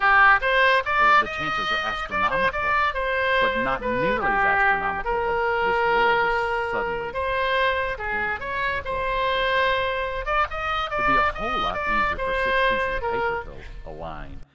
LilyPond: \new Staff \with { instrumentName = "oboe" } { \time 4/4 \tempo 4 = 143 g'4 c''4 d''4 dis''4~ | dis''4 d''8 c''8 d''4 c''4~ | c''4 b'4 g'2 | ais'1~ |
ais'4 c''2 gis'4 | cis''4 c''2.~ | c''8 d''8 dis''4 d''4 dis''4 | d''4 c''2 ais'4 | }